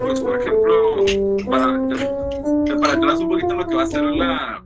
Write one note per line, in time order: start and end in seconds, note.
0.00 0.23 C4
0.23 0.48 B3
0.49 0.94 A3
0.94 1.43 G3
1.47 1.95 C4
1.98 2.43 C#4
2.43 2.91 D4
2.92 3.41 E4
3.41 3.65 F4
3.65 3.90 E4
3.92 4.16 D4
4.17 4.38 C4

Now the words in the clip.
pues por ejemplo, para, para entrar un poquito en lo que va a ser la